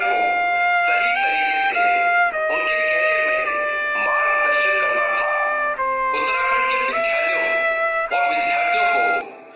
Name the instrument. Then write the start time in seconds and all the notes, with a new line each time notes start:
trumpet
0.00 F5
1.15 G5
1.74 F5
2.32 D#5
3.45 D5
5.77 C5
6.92 E5
8.10 F5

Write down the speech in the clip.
को सही तरीके से उनके कैरियर में मार्गदर्शित करना था। उत्तराखंड के विद्यालयों व विद्यार्थियों को